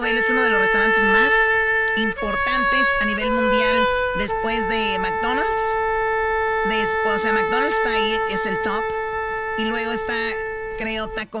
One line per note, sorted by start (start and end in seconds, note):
0.01 2.15 A4
2.16 3.20 C#5
3.20 4.27 B4
4.28 11.23 A4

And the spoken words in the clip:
Bell es uno de los restaurantes más importantes a nivel mundial después de McDonald's. Después, o sea, McDonald's está ahí, es el top. Y luego está, creo, Taco